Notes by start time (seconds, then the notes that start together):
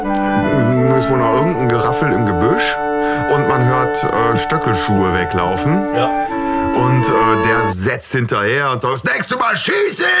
0.00 G3 D4 B4
0.08 G5
0.42 E5
0.75 A3 C#4 A4
1.51 D3 D4 F#5
5.54 D4
5.91 G5
6.28 C#4 E4 A5
6.99 A3 C#5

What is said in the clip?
ist wohl noch irgendein Geraffel im Gebüsch und man hört äh, Stöckelschuhe weglaufen. Ja. Und äh, der setzt hinterher und sagt, das nächste Mal schieße